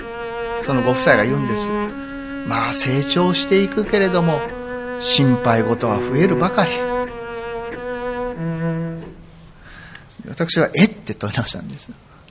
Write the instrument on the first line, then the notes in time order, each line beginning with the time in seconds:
cello
0.00 A#3
0.65 C4
1.26 G#3
1.89 C#4
3.88 A#3
4.49 B3
5.79 B2
6.45 B3
7.08 A#3
7.74 B3
8.36 E3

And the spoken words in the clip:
そのご夫妻が言うんです。まあ、成長していくけれども、心配事は増えるばかり。私は、えって問い直したんです。